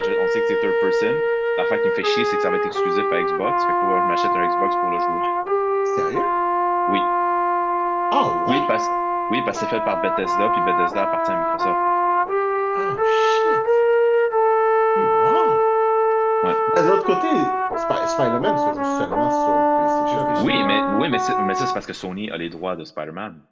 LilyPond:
\new Staff \with { instrumentName = "trombone" } { \time 4/4 \tempo 4 = 88 ais'2. gis'4 | g'4 f'2. | g'4 f'2.~ | f'2 e'4 f'4 |
e'4 f'4 g'4 a'4 | ais'4 a'2.~ | a'4 fis'4 e'4 d'8 cis'8 | d'2 cis'4 fis'4 | }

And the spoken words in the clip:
Je- on sait que c'est third person. L'affaire qui me fait chier, c'est que ça va être exclusif à Xbox. Fait qu'il faut que je m'achète un Xbox pour le jouer. Sérieux? Oui. Ah ouais? Oui, parce, oui, parce que c'est fait par Bethesda, puis Bethesda appartient à Microsoft. Oh shit. Hmm. Wow. Ouais. Mais de l'autre côté, Sp- Spider-Man se joue seulement sur PlayStation. PlayStation. Oui, mais, oui, mais, ça, c'est parce que Sony a les droits de Spider-Man.